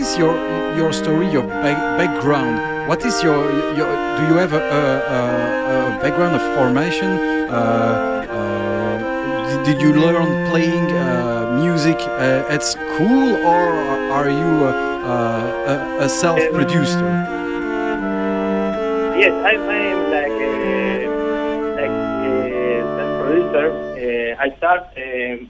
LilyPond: <<
  \new Staff \with { instrumentName = "clarinet" } { \time 4/4 \tempo 4 = 80 dis''2 f''4 g''4 | f''8 dis''8 f''4 g''4 gis''8 g''8 | f''4 g''4 f''4 g''4~ | g''4 a''2 f''4~ |
f''4 g''4 gis''4 f''4 | g''2 f''2 | e''2 d''4 cis''4 | d''8. e''4~ e''16 d''2 | }
  \new Staff \with { instrumentName = "horn" } { \time 4/4 g'8 gis'8 ais'2.~ | ais'2 d''4 c''4~ | c''8 ais'4. c''4 d''4 | c''2. d''4~ |
d''4 ais'4 gis'2 | cis''4 c''2 f'4 | ais'4 a'4 f'8 g'8 a'4~ | a'4. g'8 fis'2 | }
  \new Staff \with { instrumentName = "clarinet" } { \time 4/4 dis'2 d'4 dis'4 | g'4 f'4 ais'4 dis'4 | f'4 dis'4 c'4 f'4 | e'4 f'2.~ |
f'4 dis'2 f'4~ | f'4 e'4 f'4 d'4~ | d'4 cis'4 d'4 e'4 | d'4 cis'4 a2 | }
  \new Staff \with { instrumentName = "cello" } { \time 4/4 c'4 g4 ais4 dis4 | dis'4 d'4 c'8 ais8 c'4 | d'4 dis'4 a4 ais4 | c'4 f2 ais4~ |
ais4 dis'4 f'16 c'8. cis'4 | ais4 c'4 f4 ais8 a8 | g4 a8 ais4. a8 g8 | a4 a,4 d2 | }
>>